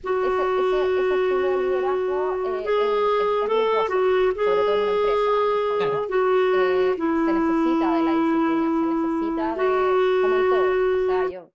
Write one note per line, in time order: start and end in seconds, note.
0.03 2.63 F#4
2.63 3.47 G#4
3.47 3.89 A4
3.89 4.32 F#4
4.35 6.08 G#4
6.08 6.95 F#4
6.96 9.55 E4
9.55 11.29 F#4